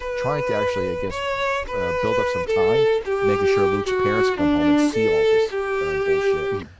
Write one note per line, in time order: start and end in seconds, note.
0.00 1.10 B4
1.10 1.65 C#5
1.67 2.46 B4
2.46 3.01 A4
3.05 3.86 G4
3.86 4.37 F#4
4.37 4.92 D4
4.93 5.48 A4
5.50 6.61 G4